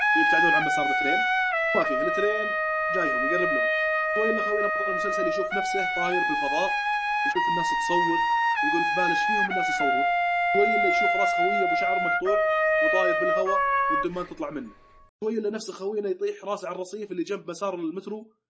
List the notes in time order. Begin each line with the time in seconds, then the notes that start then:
0.00 G#5
0.61 F#5
1.52 E5
1.83 D#5
5.50 F#5
6.11 G#5
7.35 A#5
8.55 G#5
9.50 F#5
9.79 F5
12.25 D#5
13.45 C#5